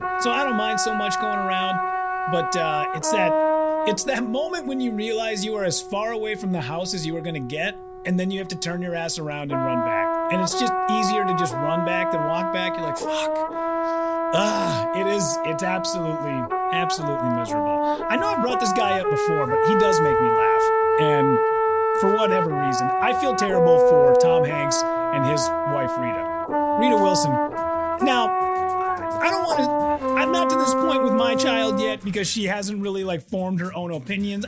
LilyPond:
\new Staff \with { instrumentName = "trombone" } { \time 4/4 \tempo 4 = 60 fis'2. dis'4 | fis'1~ | fis'4. e'4 fis'4 e'8~ | e'4 dis'8 e'2~ e'8~ |
e'8 fis'8 e'8 d'8 e'8 fis'8 gis'8 a'8~ | a'2~ a'8 fis'4 b8~ | b8 e'2 d'4 e'8 | fis'4 e'8 d'8 c'2 | }